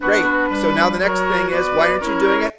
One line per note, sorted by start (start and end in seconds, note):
0.00 0.49 B3
0.00 1.01 D4
0.00 0.49 F#4
0.00 1.00 B4
0.49 1.00 G3
0.49 0.99 B4
1.00 1.50 F#3
1.00 2.00 F#4
1.00 1.50 A#4
1.00 1.51 C#5
1.50 2.00 B3
1.50 1.99 B4
1.50 2.01 D5
1.99 2.50 C#4
1.99 2.50 E4
1.99 2.50 A#4
1.99 2.50 C#5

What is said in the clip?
Great. So now the next thing is, why aren't you doing it?